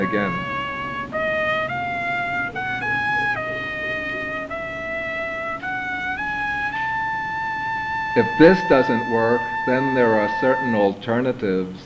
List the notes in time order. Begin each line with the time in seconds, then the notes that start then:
0.00 C#5
1.12 D#5
1.68 F5
2.54 F#5
2.81 G#5
3.35 D#5
4.49 E5
5.61 F#5
6.17 G#5
6.71 A5